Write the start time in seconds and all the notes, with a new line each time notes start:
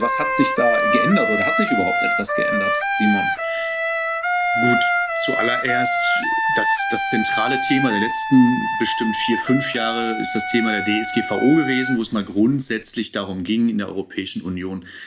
0.00 C5
0.56 D5
1.10 E5
1.66 F5
2.27 D5
2.80 G5
3.37 E5
4.22 F5
5.07 E5
5.67 F5
6.22 A5
6.77 G5
7.89 A5
9.46 E5
9.74 F#5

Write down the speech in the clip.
Was hat sich da geändert oder hat sich überhaupt etwas geändert, Simon? Gut, Zuallererst das, das zentrale Thema der letzten bestimmt vier, fünf Jahre ist das Thema der DSGVO gewesen, wo es mal grundsätzlich darum ging, in der Europäischen Union